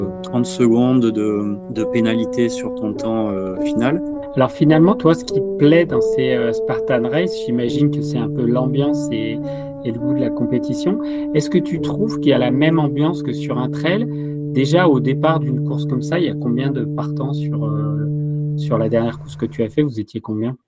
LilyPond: \new Staff \with { instrumentName = "tuba" } { \time 4/4 \tempo 4 = 102 fis2. b4~ | b4 cis'4 d'4 cis'4 | b4 g4 a2~ | a4 d2 d'4 |
cis'4 d'2. | d1~ | d1~ | d1 | }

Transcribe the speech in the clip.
30 secondes de, pénalité sur ton temps final. Alors finalement, toi, ce qui plaît dans ces Spartan Race, j'imagine que c'est un peu l'ambiance et, le goût de la compétition. Est-ce que tu trouves qu'il y a la même ambiance que sur un trail? Déjà, au départ d'une course comme ça, il y a combien de partants sur, euh, sur la dernière course que tu as fait Vous étiez combien?